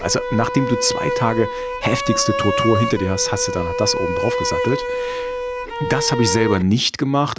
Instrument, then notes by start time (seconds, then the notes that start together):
violin
0.00 B4
1.81 C#5
2.94 B4
5.69 A#4